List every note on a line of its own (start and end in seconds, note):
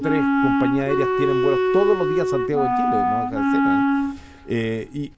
0.00 0.82 C#4
0.85 2.50 F#4
2.50 3.31 B3
3.31 4.13 C#4